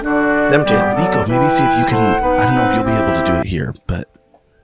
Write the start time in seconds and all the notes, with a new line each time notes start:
0.00 D3 D4 F#4 D5
0.64 G3 B3 G4
0.94 F#3 A4
1.26 E3 E4 B4 G5
1.89 A3 C5 F#5
2.19 B3 D#4 B4
2.54 C4
2.81 E4 G4 E5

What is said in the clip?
the empty Yeah, one. Leeko, maybe see if you can. I don't know if you'll be able to do it here, but